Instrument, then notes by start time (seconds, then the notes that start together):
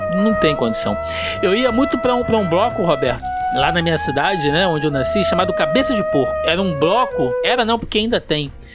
flute
0.00 D#5
0.54 E5
3.19 F#5
3.78 G#5
4.91 E5
5.42 D#5
6.54 C#5
7.10 B4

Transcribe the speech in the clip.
Não tem condição. Eu ia muito pra um, pra um bloco, Roberto. Lá na minha cidade, né, onde eu nasci, chamado Cabeça de Porco. Era um bloco, era não, porque ainda tem